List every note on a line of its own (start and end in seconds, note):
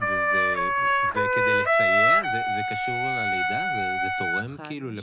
0.00 0.55 D5
0.55 1.10 C#5
1.15 1.65 B4
1.65 2.21 E5
2.23 4.45 F#5